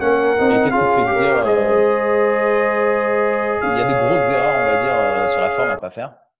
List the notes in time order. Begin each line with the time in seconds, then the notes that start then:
0.00 A#3 C#4 A#4 F#5
0.36 C4 D#4
0.71 C#4 F4 G#4 F5
1.06 G4 A#4
1.44 G#3 G#4 C5 D#5
3.61 C#4 C#5 F5